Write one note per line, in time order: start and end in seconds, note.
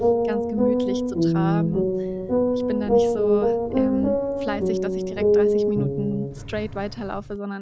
0.00 0.57 A#3
0.57 1.14 B3
1.14 1.72 E3
1.73 2.29 F#3
2.29 2.86 B3
2.88 3.17 A#3
3.17 3.41 G#3
3.41 3.70 A#3
3.73 4.02 C4
4.03 4.59 C#4
4.59 5.17 F#3
5.18 5.76 G#3
5.76 6.33 C#3